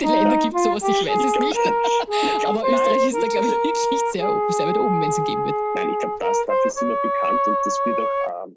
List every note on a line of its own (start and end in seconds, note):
0.01 0.50 D#4
0.50 0.76 F4
0.80 1.04 G4
1.04 1.53 G#4
1.53 2.05 A#4
2.07 2.59 G#4
2.61 3.11 C5
3.11 4.14 A#4
4.16 6.20 G#4
6.20 6.46 A#4
6.46 6.72 C5
6.74 8.29 C#5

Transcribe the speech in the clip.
die Länder? Gibt es sowas? Ich weiß es nicht. Aber Österreich ist da, glaube ich, wirklich sehr, sehr weit oben, wenn es ihn geben wird. Nein, ich glaube, das, dafür sind wir bekannt und das wird auch ähm,